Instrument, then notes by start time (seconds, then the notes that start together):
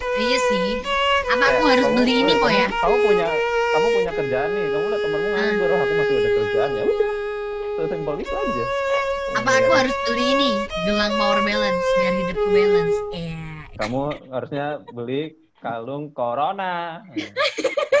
violin
0.00 B4
0.83 C#5
1.23 B4
2.07 A#4
2.48 B4
2.70 A#4
2.86 G#4
3.25 A#4
4.10 G#4
8.25 C#5
9.46 C5
9.86 C#5
10.70 D#5
11.09 C#5
11.51 C5
12.33 G#4